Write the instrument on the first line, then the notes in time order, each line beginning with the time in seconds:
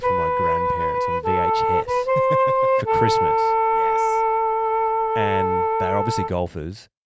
saxophone
0.01 B4
1.22 A4
1.85 B4
2.05 C5
2.84 A4